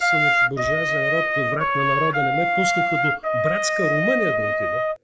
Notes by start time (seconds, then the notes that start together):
0.00 F5
0.56 D#5
1.59 C#5
2.13 F5
3.23 D#5